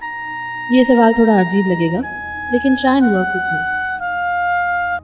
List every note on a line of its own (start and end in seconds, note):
0.00 2.00 A#5
2.01 3.00 G#5
3.00 4.00 F#5
4.00 4.99 F5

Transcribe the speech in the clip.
ये सवाल थोड़ा अजीब लगेगा, लेकिन try and work with me